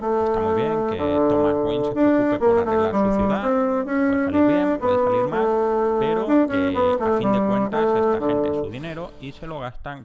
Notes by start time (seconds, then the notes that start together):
0.00 A3
0.97 D3
1.94 D4
2.39 A#3
2.64 A3
2.91 G3
3.41 C4
3.85 C#4
4.31 D4
4.80 B3
5.31 A3
6.26 D4
6.47 C#4
6.74 B3
6.99 A3
7.22 G3
7.71 A3
8.18 D3